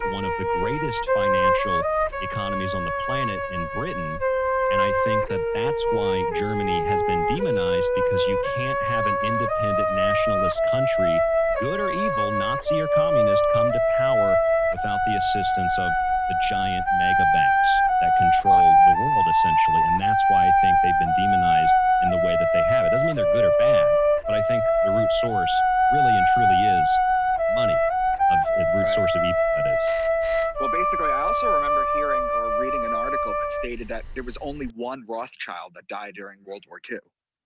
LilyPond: \new Staff \with { instrumentName = "flute" } { \time 4/4 \tempo 4 = 57 ais'4 c''8 cis''16 dis''16 cis''2 | c''4 ais'4 gis'4 b'4 | cis''4 dis''4 e''4 cis''4 | d''4 e''4 fis''2 |
g''4 fis''8 g''8 a''4 g''4 | fis''4 e''4 d''4 e''4 | fis''2 e''8 fis''16 g''16 e''4~ | e''4 d''2. | }